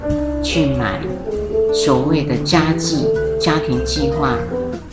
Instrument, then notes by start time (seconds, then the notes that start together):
tuba
0.02 D4
0.52 C#4
1.01 F#3
1.24 G#3
1.51 A3
2.01 D3
2.51 E3
2.98 A3
3.99 A#3
4.50 B3